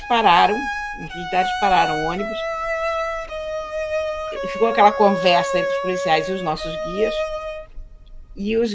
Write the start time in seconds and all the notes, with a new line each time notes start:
0.00 G#5
1.09 F#5
2.18 E5
3.28 D#5
4.35 C#5
6.57 D#5